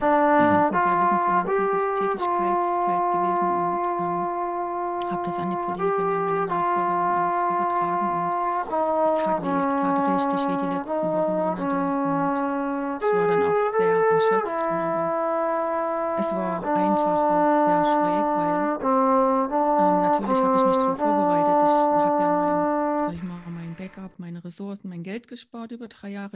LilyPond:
\new Staff \with { instrumentName = "trombone" } { \time 4/4 \tempo 4 = 83 d'4 f'4 g'4 f'4~ | f'1 | g'4 f'2. | dis'4 cis'2 dis'4 |
cis'2 gis'4 a'4 | e'2. d'4~ | d'2 c'4 d'4 | c'4 d'2. | }